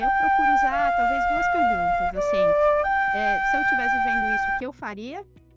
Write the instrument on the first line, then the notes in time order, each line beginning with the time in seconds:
flute
0.00 G5
0.71 F5
2.15 D5
2.83 G5